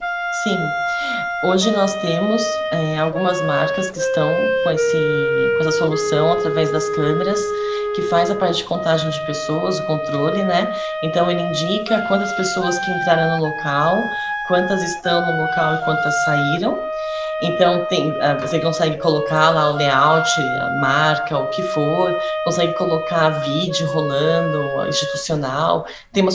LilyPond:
\new Staff \with { instrumentName = "clarinet" } { \time 4/4 \tempo 4 = 76 f''2 dis''2 | cis''4 c''4 ais'4. gis'8~ | gis'2. dis''4~ | dis''2. f''4 |
g''4 gis''2 fis''4 | f''4 dis''2. | cis''4 f''2 dis''4~ | dis''2 cis''2 | }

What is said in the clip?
Sim, hoje nós temos é, algumas marcas que estão com, esse, com essa solução através das câmeras que faz a parte de contagem de pessoas, o controle, né? Então, ele indica quantas pessoas que entraram no local, quantas estão no local e quantas saíram. Então, tem, ah, você consegue colocar lá o layout, a marca, o que for, consegue colocar vídeo rolando, institucional. Tem umas